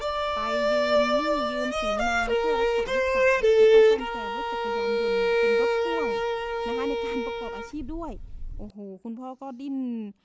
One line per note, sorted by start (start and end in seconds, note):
0.00 1.71 D5
1.71 1.99 D#5
1.99 2.27 F5
2.27 2.84 A#4
2.86 3.41 C5
3.41 3.98 A4
3.98 7.70 A#4